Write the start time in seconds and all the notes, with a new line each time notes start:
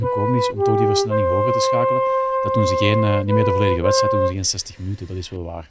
0.00 B4
0.53 G4
1.08 C5
3.26 B4
3.80 C5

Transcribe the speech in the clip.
gekomen is om toch die versnelling hoger te schakelen, dat doen ze geen, eh, niet meer de volledige wedstrijd, dat doen ze geen 60 minuten, dat is wel waar.